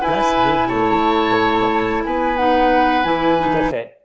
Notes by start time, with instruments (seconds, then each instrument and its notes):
0.00 clarinet E4, bassoon E4, oboe B4, flute G#5
0.68 bassoon A3, oboe C#5, flute A5
2.04 bassoon B3, oboe B4, flute G#5
2.36 clarinet D#4, flute F#5
3.03 bassoon E3, clarinet E4, flute G#5
3.38 clarinet D#4